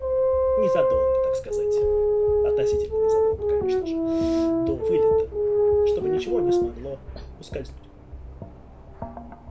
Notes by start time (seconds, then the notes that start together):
0.00 C5
1.46 G#4
2.89 A4
3.38 G#4
3.60 F#4
3.82 E4
4.78 A4
5.31 G#4
5.99 F#4
6.25 F4